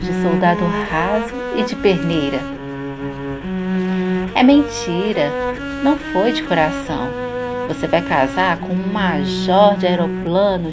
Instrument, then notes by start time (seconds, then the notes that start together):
cello
0.01 F#3
0.44 G#3
0.86 A#3
1.29 B3
1.70 C#4
2.56 C#3
3.42 F#3
4.29 A#3
5.12 B3
5.57 C#4
6.00 D#4
6.45 C#4
6.85 B3
7.70 C#4
8.59 F#3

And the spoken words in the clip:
de soldado raso e de perneira? É mentira. Não foi de coração. Você vai casar com um major de aeroplano